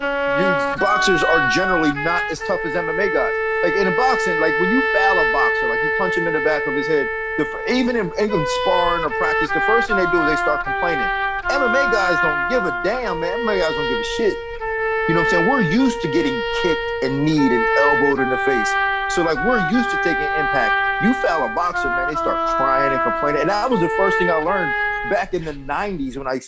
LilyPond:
\new Staff \with { instrumentName = "oboe" } { \time 4/4 \tempo 4 = 76 cis'4 fis'4. gis'8 a'4~ | a'1~ | a'2~ a'8 b'4 a'8 | g'8 f'4 g'4 f'4.~ |
f'8 ais'2 a'4. | ais'2 a'4 g'4~ | g'8 fis'8 g'2~ g'8 f'8 | e'2 a'4 gis'4 | }